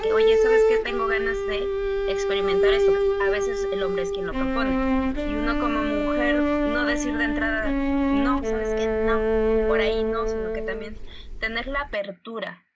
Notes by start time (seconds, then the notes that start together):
0.00 A4
0.86 G4
4.32 C4
5.15 D4
7.63 C#4
8.42 A3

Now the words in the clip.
que, oye, ¿sabes qué? Tengo ganas de experimentar esto. A veces el hombre es quien lo propone. Y uno como mujer, no decir de entrada, no, ¿sabes qué? No, por ahí no, sino que también tener la apertura.